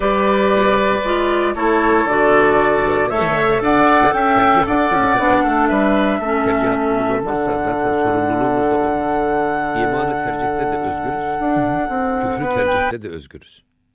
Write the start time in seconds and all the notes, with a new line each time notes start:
0.00 G3 G4 B4 D5
1.03 G#3 F4
1.55 A3 E4 A4 C#5
2.05 D3 F#4 D5
3.09 A3 A4 C#5 E5
3.60 D4 D5 F#5
4.13 C#4 E5 G5
4.66 D4 D5 F#5
4.89 C#4
5.18 B3 D4
5.43 A3 A4
5.66 G3 B4 E5
6.19 A3 C#4 A4
7.23 D3 D4 F#5
11.39 D4
11.88 C4
12.39 B3 B4
12.66 G5